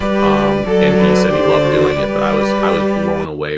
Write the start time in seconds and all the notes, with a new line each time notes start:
0.00 G3 G4 B4 D5
0.65 F#3 A4
0.98 B4
1.28 D3 G4 C5
1.62 F#4
1.95 G3 G4 B4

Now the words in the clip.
Um, and he said he loved doing it, but I was I was blown away